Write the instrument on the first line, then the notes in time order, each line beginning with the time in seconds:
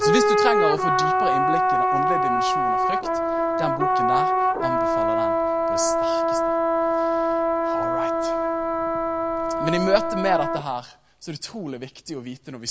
trombone
0.00 G#4
0.76 F#4
3.03 E4
3.79 F#4
4.58 E4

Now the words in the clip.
Så hvis du trenger å få dypere innblikk i den åndelige dimensjonen av frykt, den boken der anbefaler den på det sterkeste. All right. Men i møte med dette her så er det utrolig viktig å vite når vi